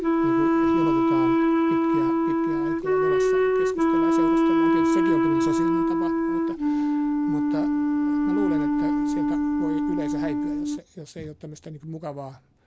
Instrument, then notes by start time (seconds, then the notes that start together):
clarinet
0.00 E4
2.82 F#4
3.75 E4
6.56 D4